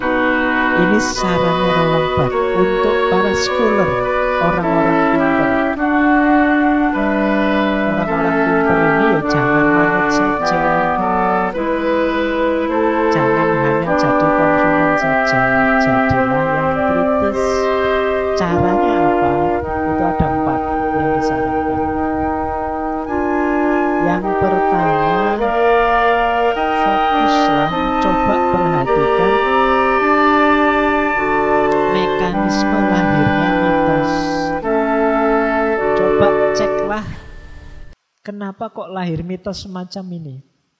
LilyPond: <<
  \new Staff \with { instrumentName = "flute" } { \time 4/4 \tempo 4 = 52 b'4 dis''4 cis''4 d''4 | e''4 fis''4 e''2 | d''2 b'4 c''4 | d''4 e''4 c''8 d''8 dis''4 |
f''4 g''2. | gis''4 g''4 f''4 g''4 | a''4 ais''4 a''2 | g''2 e''4 d''4 | }
  \new Staff \with { instrumentName = "oboe" } { \time 4/4 fis'4 b'4 cis''4. b'8 | a'8 g'8 fis'4 b'4 a'8 g'8 | fis'4 g'8 a'8 b'4 a'4 | g'2. c''4 |
ais'1~ | ais'4. c''8 d''4 dis''4~ | dis''4 d''2~ d''8 c''8 | b'2 a'2 | }
  \new Staff \with { instrumentName = "clarinet" } { \time 4/4 dis'4 fis'2. | e'4 d'2 cis'4 | d'4 b4 e'2 | d'4 c'2 g'4 |
f'4 dis'2. | f'4 g'8 gis'8 ais'2 | dis'8 f'8 g'2 fis'4 | d'2 cis'4 fis'4 | }
  \new Staff \with { instrumentName = "bassoon" } { \time 4/4 b,4 b4 ais4 b4 | cis'4 d'4 g4 a4 | d4 e8 fis8 gis4 a4 | b4 c'2. |
d'4 dis'4 dis4 dis'4 | d'4 dis'4 ais4 dis'8 d'8 | c'4 ais8 c'8 d'4 d4 | g4 e4 a4 d4 | }
>>